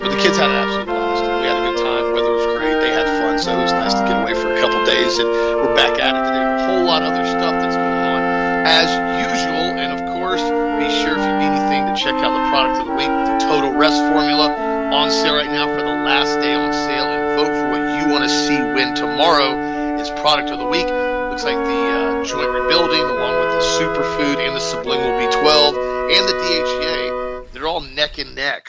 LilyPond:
<<
  \new Staff \with { instrumentName = "flute" } { \time 4/4 \tempo 4 = 70 d''4 f''4 d''4 g''4 | f''4 c''4 d''4 e''4 | f''1~ | f''4 g''4 a''4 g''4 |
fis''4 e''4 fis''2~ | fis''1~ | fis''2 dis''4 e''4~ | e''4 fis''4 dis''2 | }
  \new Staff \with { instrumentName = "oboe" } { \time 4/4 ais'4 c''4. ais'4. | a'8 ais'8 c''4 ais'8 a'8 g'4 | a'1 | ais'2 c''4 ais'8 a'8~ |
a'1~ | a'1 | b'4 cis''4 b'2~ | b'4 cis''4 b'2 | }
  \new Staff \with { instrumentName = "clarinet" } { \time 4/4 g'4 f'2 dis'8 d'8 | c'4 f'2 c'4~ | c'1 | d'2 dis'4 e'4 |
d'4 cis'4 d'2~ | d'1~ | d'4 cis'4 fis'4 gis'4~ | gis'4 fis'2. | }
  \new Staff \with { instrumentName = "bassoon" } { \time 4/4 g4 a4 ais4 dis4 | f8 g8 a4 ais4 c'4 | f1 | ais8 a8 g4 c'4 cis'4 |
d'4 a4 d2~ | d2. d'4 | b4 ais4 b4 e4~ | e4 ais4 b2 | }
>>